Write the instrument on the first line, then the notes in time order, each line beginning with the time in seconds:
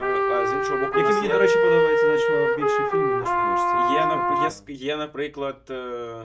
trombone
0.01 G4
0.92 G#4
1.29 A#4
2.60 G#4
2.90 G4
3.24 F4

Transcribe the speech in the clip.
е, а з іншого боку, у Які нас мені, є, до речі, подобається значно більше в фільмі, ніж в книжці. є, є, є, наприклад,